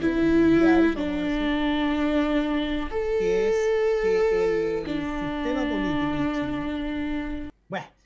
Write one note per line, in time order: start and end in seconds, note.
0.00 0.96 E4
0.96 2.89 D4
2.90 4.84 A4
4.86 7.50 D4